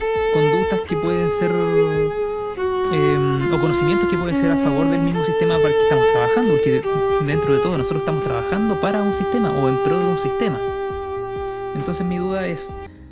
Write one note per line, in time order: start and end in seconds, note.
0.00 0.85 A4
0.88 2.56 G#4
2.56 3.39 F#4
3.39 4.25 F4
4.30 5.13 C#4
5.13 6.83 A4
6.83 7.26 G4
7.29 7.72 G#4
7.74 12.86 G4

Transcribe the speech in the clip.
conductas que pueden ser eh, o conocimientos que pueden ser a favor del mismo sistema para el que estamos trabajando, porque de- dentro de todo nosotros estamos trabajando para un sistema o en pro de un sistema. Entonces mi duda es,